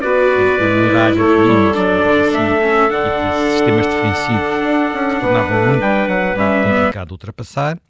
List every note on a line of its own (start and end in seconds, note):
0.00 0.58 B3
0.00 0.59 F#4
0.00 1.16 B4
0.00 1.15 D5
0.58 1.16 G#3
0.58 1.73 E4
1.16 1.46 A3
1.16 5.21 A4
1.16 1.74 C#5
1.46 1.75 G3
1.73 2.03 F#3
1.73 2.59 D4
1.73 2.32 D5
2.03 2.32 D3
2.32 2.90 A3
2.32 2.90 E5
2.61 2.89 C#4
2.89 4.62 D3
2.89 6.35 D4
2.89 5.78 F#5
4.62 4.91 D4
4.93 5.21 C#4
5.21 5.49 B3
5.21 6.92 B4
5.49 5.78 A3
5.80 6.07 G3
5.80 6.08 G5
6.07 6.35 F#3
6.07 6.37 F#5
6.35 6.92 G3
6.35 6.65 C#4
6.35 6.92 E5
6.68 6.92 B3